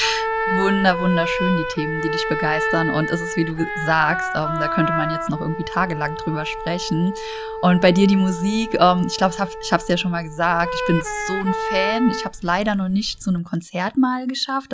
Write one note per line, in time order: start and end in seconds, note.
0.00 0.88 A4
0.90 1.76 B4
1.76 3.52 A4
3.56 3.97 G#4
3.97 4.41 F#4
4.42 5.31 E4
5.31 10.60 A4
10.61 11.04 B4
11.04 11.44 G#4
11.44 12.32 A4